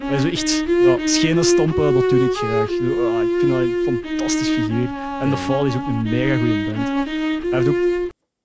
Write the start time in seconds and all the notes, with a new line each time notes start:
0.00 C#4
0.36 D#4
0.67 F4
0.97 D#4
1.33 F4
1.69 F#4
2.35 G#4
2.68 F4
4.04 D#4
4.69 C#4
6.05 D#4
6.75 C#4
7.06 D#4
7.42 F4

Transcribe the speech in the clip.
Hij zo echt, ja, schenen stampen, dat doe ik graag. Zo, ah, ik vind dat een fantastisch figuur. En Ja, The. Fall is ook een mega goede band. Hij heeft ook